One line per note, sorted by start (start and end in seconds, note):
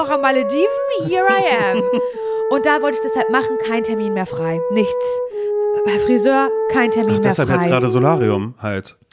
0.00 1.05 C#5
1.09 2.13 B4
2.13 4.23 A4
4.26 5.30 B4
5.30 6.32 G#4
6.32 7.37 A4
7.38 8.43 F#4